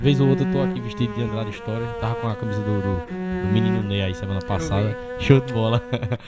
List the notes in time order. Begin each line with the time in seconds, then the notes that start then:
0.01 F#3
0.76 G#3
1.55 A#3
2.30 B3
3.09 F#3
3.82 B3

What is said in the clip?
Vez ou outra eu tô aqui vestido de Andrade Story. Tava com a camisa do, do, do menino Ney aí semana passada. Show de bola.